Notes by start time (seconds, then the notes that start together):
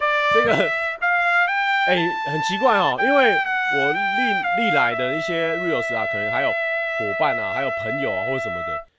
0.00 D5
0.48 E5
1.01 F5
1.47 G5
1.95 A5
2.97 G5
3.45 F#5
3.94 G5
4.43 F5
4.91 E5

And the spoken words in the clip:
这个，哎、很奇怪哦，因为我历历来的一些 reels 啊，可能还有 伙伴啊，还有朋友啊，或者什么的。